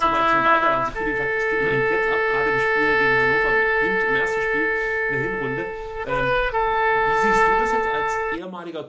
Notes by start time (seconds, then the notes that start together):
0.00 E4
0.95 A4
6.07 B4
6.52 A4